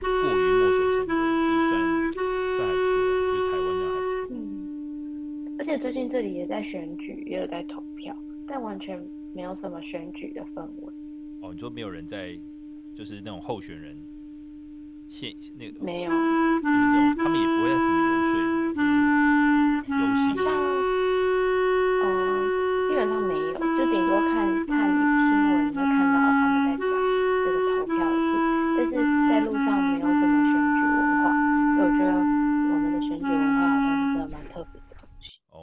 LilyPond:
\new Staff \with { instrumentName = "clarinet" } { \time 4/4 \tempo 4 = 56 fis'4 e'4 fis'2 | d'1~ | d'1~ | d'2. e'8 d'8 |
e'4. d'4 cis'8 fis'4~ | fis'2 e'4 d'4 | cis'4 fis'4 e'4 d'8 cis'8 | d'2. cis'4 | }